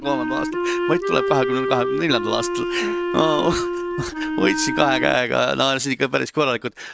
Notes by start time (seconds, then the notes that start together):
0.00 D#4
0.51 F4
1.00 G4
2.07 F4
4.11 D#4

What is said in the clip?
kolmandal aastal, vaid tuleb kahekümne kahekümne neljandal aastal. hoidsin kahe käega, naersin ikka päris korralikult.